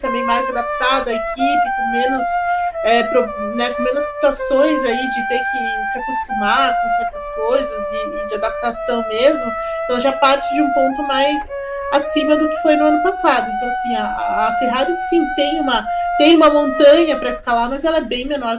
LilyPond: \new Staff \with { instrumentName = "flute" } { \time 4/4 \tempo 4 = 110 c''4 d''4 e''8 f''8 g''4 | f''4 e''4 d''2 | c''4 g''2 a''8 g''8 | f''4 d''2. |
e''2. f''4 | gis''4 cis''4 dis''4 f''4 | fis''2 f''4 fis''4~ | fis''4 f''4 dis''2 | }